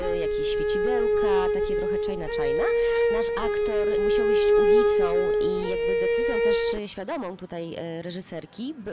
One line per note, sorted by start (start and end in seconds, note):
0.00 2.26 G#4
2.26 3.39 A#4
3.39 5.63 G#4
5.63 6.76 A#4